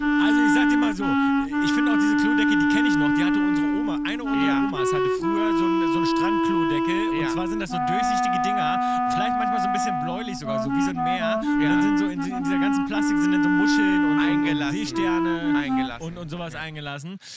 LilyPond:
\new Staff \with { instrumentName = "clarinet" } { \time 4/4 \tempo 4 = 121 d'2 cis'4 d'4~ | d'1~ | d'8 cis'4 fis'4 e'4.~ | e'2.~ e'8 b8~ |
b1~ | b4 a8 cis'8 b8 a8 d'4~ | d'8 cis'16 b16 cis'4 d'2~ | d'2 e'4 d'8 c'8 | }